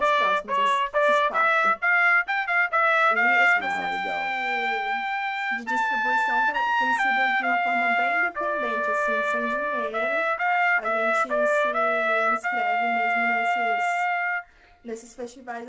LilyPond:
\new Staff \with { instrumentName = "trumpet" } { \time 4/4 \tempo 4 = 133 d''4 cis''4 d''4 e''4 | f''4 g''8 f''8 e''4 f''4 | g''1~ | g''8 a''2 ais''4 g''8~ |
g''8 f''2 d''4.~ | d''2 e''4 f''4 | e''4 d''4 e''4. f''8~ | f''1 | }